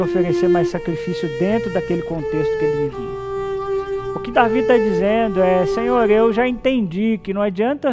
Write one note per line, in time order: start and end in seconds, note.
0.00 0.72 F4
0.72 2.17 A#4
2.18 2.90 A4
2.92 4.33 G4
4.33 5.06 A4
5.06 6.51 G4